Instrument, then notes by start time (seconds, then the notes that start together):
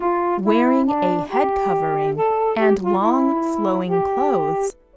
saxophone
0.00 F4
0.42 E4
0.85 D4
1.29 G4
2.14 A4
2.56 G4
2.80 F4
2.98 E4
3.86 G4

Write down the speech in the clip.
wearing a head covering and long flowing clothes